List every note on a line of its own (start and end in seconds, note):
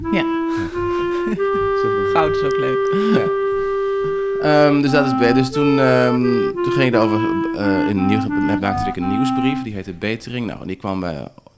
0.00 0.69 E4
0.71 1.35 F4
1.35 4.80 G4
4.82 5.50 C4
5.50 6.19 A4
6.20 6.53 G4
6.53 6.88 F4
6.89 7.58 E4
7.58 7.92 D4
7.93 8.26 C4
8.26 8.60 D4
8.60 8.94 B3
8.98 9.67 C4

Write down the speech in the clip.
Ja, Zilveren goud is ook leuk. ja. Ehm, dus dat is beter. Dus toen, ehm, toen ging ik daarover. eh in nieuws, maakte ik een nieuwsbrief, die heette Betering. Nou, die kwam bij,